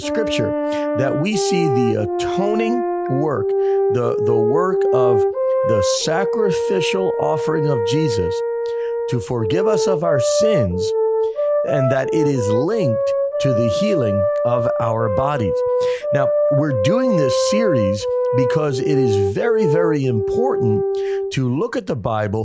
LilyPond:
\new Staff \with { instrumentName = "horn" } { \time 4/4 \tempo 4 = 90 d'2 g'4 f'4~ | f'4 g'4 gis'4 g'4 | c''4 ais'2.~ | ais'2 a'4 d''4 |
a'4 d''8 e''8 a'8 b'8 cis''4 | d''2~ d''8 c''8 b'4 | d''4 c''2 b'4 | g'4 a'4 g'2 | }